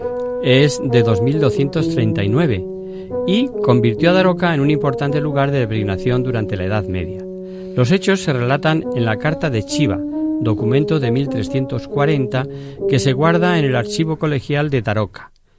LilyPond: \new Staff \with { instrumentName = "tuba" } { \time 4/4 \tempo 4 = 136 b2 ais4 gis8 fis8 | e4 fis2 b4 | gis4 dis8 f8 fis8 gis8 ais8 b8 | cis'4 fis2.~ |
fis1 | b4 cis'4 d'4 dis'4 | gis4 ais8 c'8 cis'4 gis4 | cis4 g4 gis2 | }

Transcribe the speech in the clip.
es de 2239 y convirtió a Daroca en un importante lugar de peregrinación durante la Edad Media. Los hechos se relatan en la Carta de Chiva, documento de 1340 que se guarda en el archivo colegial de Daroca.